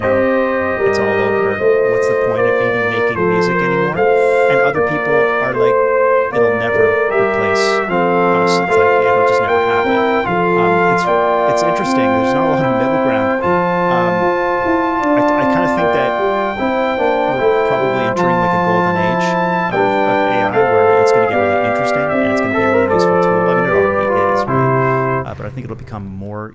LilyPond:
<<
  \new Staff \with { instrumentName = "trumpet" } { \time 4/4 \tempo 4 = 76 dis''2. d''4 | c''4 f''4 d''4 c''4 | d''4 e''4 f''2 | g''4 f''4 g''2~ |
g''4 a''2. | g''2. a''4~ | a''4 g''4 f''2 | e''4 d''2 c''4 | }
  \new Staff \with { instrumentName = "horn" } { \time 4/4 c''4 ais'4 c''4. ais'8 | a'8 ais'8 c''4 ais'4 c''4 | ais'2 a'4 c''4 | ais'4 a'4 d''4 c''4~ |
c''2. d''4~ | d''4 c''2.~ | c''4 b'4 c''4 d''4~ | d''8 c''4. b'4 g'4 | }
  \new Staff \with { instrumentName = "trombone" } { \time 4/4 g'2 f'2~ | f'1~ | f'4 g'4 c'4 f'4~ | f'8 e'8 f'2. |
e'4 f'2.~ | f'4 e'8 d'8 e'4 f'4 | e'4 d'4 a'4 g'4~ | g'8 a'16 ais'16 a'4 g'8 f'8 e'4 | }
  \new Staff \with { instrumentName = "tuba" } { \time 4/4 c'4 g4 a4 ais4 | f4 a4 ais4 a4 | ais8 a8 g4 f4 a4 | ais8 c'8 f4 ais4 c'4~ |
c'4 f4 f'8 e'8 d'8 c'8 | ais8 g8 c'8 ais8 a8 g8 f4~ | f4 g4 a4 b4 | c'4 f4 g4 c4 | }
>>